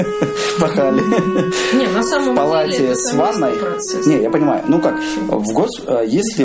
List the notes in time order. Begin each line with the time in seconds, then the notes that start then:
0.00 G#4
0.77 F#4
3.08 G#4
3.84 F#4
4.23 E4
4.59 D#4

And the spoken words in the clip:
пахали Не, на самом в палате с ванной. процесс. Не, я понимаю. Ну как, в гос... э, если...